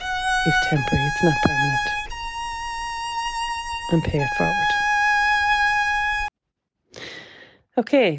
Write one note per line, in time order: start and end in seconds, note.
0.00 0.75 F#5
0.75 2.07 G#5
2.10 4.19 A#5
4.19 6.28 G#5